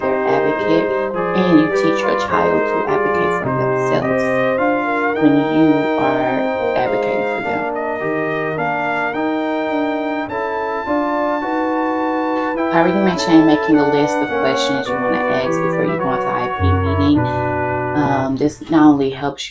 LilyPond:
<<
  \new Staff \with { instrumentName = "trumpet" } { \time 4/4 \tempo 4 = 105 c''2 d''2 | c''4 d''4 c''4 dis''4 | f''4 g''2. | f''4. dis''4. f''4 |
g''2 a''2~ | a''2 g''4 a''4 | fis''2 d''4 cis''8 d''16 e''16 | cis''2 b'2 | }
  \new Staff \with { instrumentName = "horn" } { \time 4/4 g'4 c''2 b'4 | c''8 ais'8 gis'4 g'4 c''4~ | c''8 ais'2~ ais'8 c''4~ | c''4 ais'2.~ |
ais'2 a'4 d''4 | b'2. a'4~ | a'8 b'8 cis''4 b'2~ | b'4 ais'4 fis'2 | }
  \new Staff \with { instrumentName = "trombone" } { \time 4/4 dis'2 gis'4 g'8 f'8 | dis'4 f'4 dis'4 g'4 | f'4 dis'2.~ | dis'4 d'4 g'4 d'4 |
dis'2 e'4 f'4 | fis'2 e'2 | d'4 cis'4 fis'4 g'4 | fis'4. e'8 d'2 | }
  \new Staff \with { instrumentName = "tuba" } { \time 4/4 c'8 ais8 gis8 g8 f4 g4 | gis4 g8 f8 c4 c'4 | d'4 dis'4. d'8 c'8 ais8 | gis4 ais4 dis4 ais4 |
dis'4 d'4 cis'4 d'4 | dis'2 e'4 cis'4 | d'4 ais4 b4 e4 | fis4 fis,4 b,2 | }
>>